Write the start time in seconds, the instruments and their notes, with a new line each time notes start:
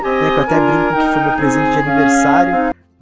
0.00 bassoon C4, clarinet G4, oboe D#5, flute G#5
0.46 bassoon D4, clarinet F4, oboe A#4
0.92 clarinet D#4, bassoon D#4, flute G5
1.36 bassoon C4, oboe G#4, flute G#5
1.83 bassoon C#4, clarinet C#4, flute F5
2.50 bassoon C4, clarinet D#4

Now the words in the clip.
né? Que eu até brinco que foi meu presente de aniversário,